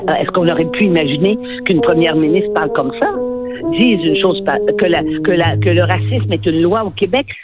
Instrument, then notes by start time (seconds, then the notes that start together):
tuba
0.00 F#3
0.39 B3
1.76 A#3
2.25 G#3
2.67 A#3
3.13 B3
3.62 E4
4.05 G3
4.49 G#3
4.95 D#3
5.42 G#2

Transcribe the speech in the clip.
Est-ce qu'on aurait pu imaginer qu'une première ministre parle comme ça? Disent une chose que la, que la que le racisme est une loi au Québec,